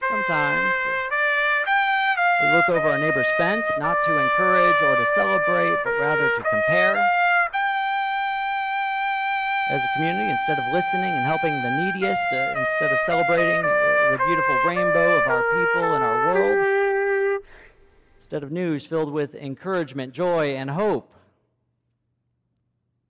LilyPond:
\new Staff \with { instrumentName = "trumpet" } { \time 4/4 \tempo 4 = 110 c''2 d''4 g''4 | f''4 dis''2 d''4~ | d''2~ d''8. ais'4 dis''16~ | dis''8. f''4 g''2~ g''16~ |
g''1~ | g''2 f''4 dis''4 | f''8 dis''8 d''4 c''4 d''4 | ais'4 a'4 g'2 | }